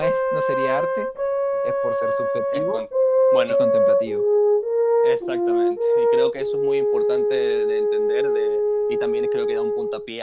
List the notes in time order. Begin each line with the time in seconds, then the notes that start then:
0.00 C5
1.15 C#5
2.91 C5
3.46 C#5
4.06 G#4
4.62 A#4
5.21 F4
5.76 A#4
6.36 G#4